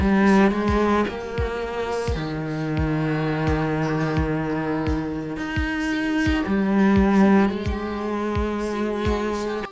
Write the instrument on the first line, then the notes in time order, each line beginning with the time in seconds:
cello
0.00 G3
0.51 G#3
1.08 A#3
2.15 D#3
5.36 D#4
6.46 G3
7.49 G#3